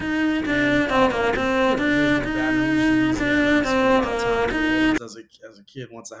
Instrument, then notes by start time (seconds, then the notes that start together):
cello
0.00 D#4
0.45 D4
0.89 C4
1.11 A#3
1.36 C4
1.77 D4
2.24 D#4
3.18 D4
3.64 C4
4.03 A#3
4.51 D#4